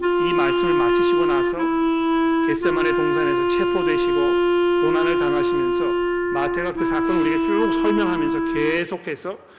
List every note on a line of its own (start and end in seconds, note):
0.00 1.55 F4
1.56 2.59 E4
2.59 6.73 F4
6.74 8.78 E4